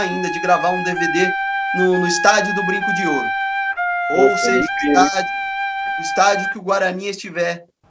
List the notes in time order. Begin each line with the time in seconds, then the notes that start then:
0.00 G#5
0.95 G5
1.91 G#5
2.80 G5
3.76 F5
4.67 G5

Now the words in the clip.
ainda, de gravar um DVD no, no estádio do Brinco de Ouro. Ou seja, o estádio, o estádio que o Guarani estiver